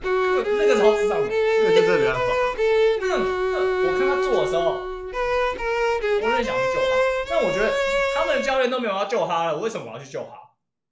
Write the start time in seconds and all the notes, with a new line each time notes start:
0.03 F#4
0.44 G#4
1.29 A4
2.12 B4
2.57 A4
2.99 F#4
5.12 B4
5.57 A#4
6.01 G#4
6.21 A#4
6.43 C5
7.25 C#5